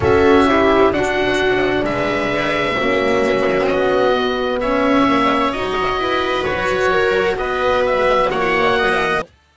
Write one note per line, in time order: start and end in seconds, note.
0.00 0.92 C#4
0.00 0.47 F#4
0.00 0.46 A4
0.00 0.92 E5
0.47 0.92 E4
0.47 0.93 G4
0.92 2.77 D4
0.92 1.82 D4
0.92 1.84 F#4
0.92 1.85 F#5
1.82 2.75 G#3
1.82 2.77 B4
1.82 3.66 E5
2.77 3.70 A#3
2.77 4.13 C#4
2.77 4.61 F#4
3.66 4.62 B3
3.66 4.59 D#5
4.13 5.05 B3
4.60 5.54 C#4
4.60 5.99 C#5
4.60 5.52 E5
5.06 5.52 A#3
5.52 5.97 D#4
5.52 9.22 F#4
5.52 6.44 D#5
5.97 6.43 E4
5.97 6.91 B4
6.44 7.37 F#4
6.44 7.36 C#5
6.91 7.37 A#4
7.37 8.29 B3
7.37 8.31 B4
7.37 7.83 D#5
7.85 8.30 E5
8.30 9.22 A#3
8.30 8.77 C#5
8.30 9.22 F#5
8.78 9.22 D#5